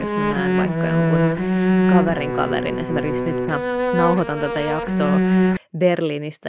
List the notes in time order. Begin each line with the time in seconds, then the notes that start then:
0.00 G#3
0.35 F#3
0.67 E3
1.38 F#3
2.09 B2
3.50 B3
4.17 A#3
4.86 F#3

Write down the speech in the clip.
jos mä näen vaikka jonkun kaverin kaverin, esimerkiksi nyt mä nauhoitan tätä jaksoa Berliinistä